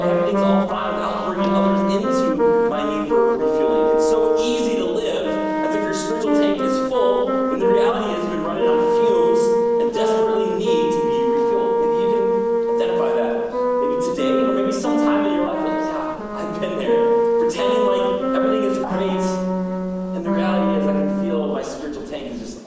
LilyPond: \new Staff \with { instrumentName = "bassoon" } { \time 4/4 \tempo 4 = 89 f8 g8 gis4 g4 c'8 ais8 | gis8 ais8 dis2~ dis8. dis'16~ | dis'4~ dis'16 d'8 c'8 b8 c'8 ais8 gis16~ | gis8. ais2 a4 ais16~ |
ais1 | b4 c'4 d'4 dis'4 | gis4 ais4 b4 c'4 | fis2 g2 | }